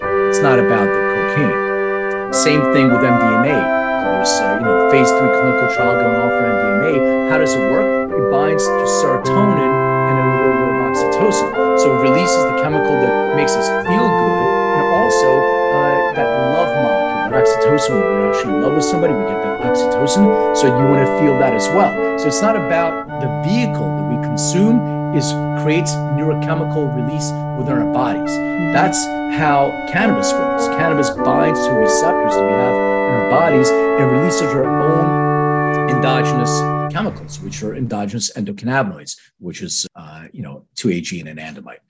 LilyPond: <<
  \new Staff \with { instrumentName = "trumpet" } { \time 4/4 \tempo 4 = 52 d''2 e''8 f''8 g''4 | f''2 e''4 d''4 | c''2 f''4 g''4 | a''2 g''4 e''4 |
fis''2 e''2 | fis''1~ | fis''8 e''8 fis''2 d''4 | e''2 d''2 | }
  \new Staff \with { instrumentName = "horn" } { \time 4/4 b'2 c''8 d''8 e''4~ | e''4 d''4 c''4 b'4 | g'2 c''4 ais'4 | a'8 ais'8 c''4 d''4 cis''8 b'8 |
a'4 b'2 a'4~ | a'1~ | a'2 cis''4 fis'4 | b'4 a'2. | }
  \new Staff \with { instrumentName = "trombone" } { \time 4/4 g'2~ g'8 f'8 e'8 d'8 | c'4 g'2~ g'8 f'8 | e'4. d'8 c'4 d'8 e'8 | f'2 e'8 d'8 a'8 g'8 |
fis'8 e'8 d'2 cis'4 | d'1~ | d'2 cis'4 d'4~ | d'4 cis'4 fis'2 | }
  \new Staff \with { instrumentName = "tuba" } { \time 4/4 g2 c'4. b8 | a4 b4 c'4 g4 | c4 c'8 ais8 a4 g4 | f8 g8 a4 ais4 a4 |
d'8 cis'8 b8 a8 g4 a4 | d1 | d'4. cis'8 b8 ais8 b8 a8 | g4 a4 d2 | }
>>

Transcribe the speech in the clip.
It's not about the cocaine. Same thing with MDMA. So there's, uh, you know, phase three clinical trial going on for MDMA. How does it work? It binds to serotonin and a little bit of oxytocin. So it releases the chemical that makes us feel good, and also uh, that love molecule, that oxytocin. When we're actually in love with somebody, we get that oxytocin. So you want to feel that as well. So it's not about the vehicle that we consume; is creates neurochemical release within our bodies. Mm-hmm. That's how cannabis works. Cannabis binds to receptors that we have in our bodies and releases our own endogenous chemicals, which are endogenous endocannabinoids, which is, uh, you know, 2-AG and anandamide.